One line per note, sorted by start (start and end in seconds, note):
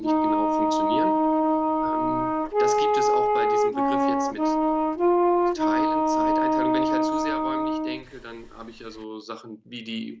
0.00 2.47 D#4
2.51 3.70 G#4
3.70 4.32 C#4
4.34 4.95 D#4
4.95 5.54 F4
5.54 8.01 D#4